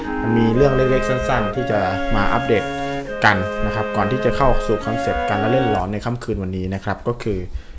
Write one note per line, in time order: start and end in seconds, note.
0.00 1.53 G#3
0.00 0.54 C4
0.00 0.50 D#4
0.00 0.53 G#4
0.53 5.30 G#4
0.53 1.54 C5
0.53 1.52 D#5
1.52 2.54 C#4
1.52 3.05 C#5
1.52 3.03 F5
2.54 3.05 C#3
3.05 4.80 G#3
3.05 4.81 C5
3.05 4.84 D#5
4.80 5.05 C#4
4.80 5.80 C#5
4.80 5.32 F5
5.06 5.31 B3
5.30 5.80 A#3
5.30 5.80 C#4
5.30 5.80 F#5